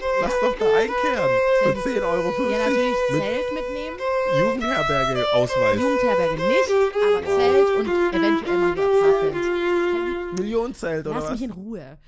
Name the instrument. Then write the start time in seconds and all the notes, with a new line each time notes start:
violin
0.00 C5
0.27 B4
0.59 A4
0.88 B4
1.16 C5
1.75 B4
3.98 C5
4.60 E5
5.14 D5
5.48 C5
5.77 B4
6.38 C5
6.67 G4
6.93 G#4
7.25 G4
7.86 F4
8.13 E4
8.46 F4
8.76 G4
9.32 F4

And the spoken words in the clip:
Lass Ja. doch da einkehren. Für nicht- 10,50 Euro. ja natürlich mit Zelt mitnehmen, Jugendherberge-Ausweis. Jugendherberge nicht, aber Wow. Zelt und eventuell mal so Apartment. Zelt? Hä, wie Millionenzelt oder Lass was? mich in Ruhe.